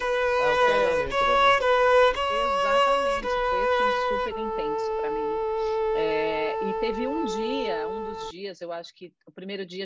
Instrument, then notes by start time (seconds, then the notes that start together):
violin
0.00 B4
1.10 C#5
1.60 B4
2.15 C#5
3.23 B4
4.30 A4